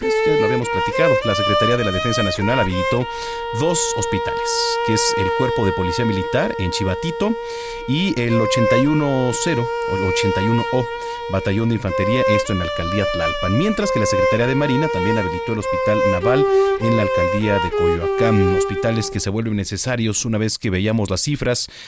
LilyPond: \new Staff \with { instrumentName = "violin" } { \time 4/4 \tempo 4 = 100 a'4 ais'8 c''8 d''4 dis''4 | ais'8 c''8 ais'2.~ | ais'1~ | ais'4.~ ais'16 c''4 ais'4~ ais'16~ |
ais'2.~ ais'8. c''16~ | c''8. d''2~ d''16 c''4 | ais'2 c''4 g'4 | c''4 ais'8 gis'8 g'2 | }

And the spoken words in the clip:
Eso ya lo habíamos platicado. La Secretaría de la Defensa Nacional habilitó dos hospitales, que es el Cuerpo de Policía Militar en Chivatito y el 81-0 81O, Batallón de Infantería, esto en la alcaldía Tlalpan. Mientras que la Secretaría de Marina también habilitó el Hospital Naval en la alcaldía de Coyoacán. Hospitales que se vuelven necesarios una vez que veíamos las cifras